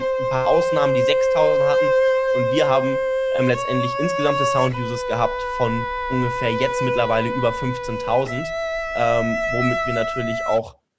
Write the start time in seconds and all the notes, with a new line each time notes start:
0.00 C5
3.52 C#5
4.73 B4
8.27 E5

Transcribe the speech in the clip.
ein paar Ausnahmen, die 6000 hatten. Und wir haben ähm, letztendlich insgesamte Sound-Users gehabt von ungefähr jetzt mittlerweile über 15.000, ähm, womit wir natürlich auch